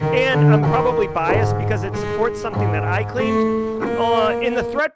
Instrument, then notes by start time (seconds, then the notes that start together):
double bass
0.00 D#3
0.32 D3
0.65 D#3
1.31 G#2
1.94 G#3
2.54 G#2
3.18 A3
3.85 A#3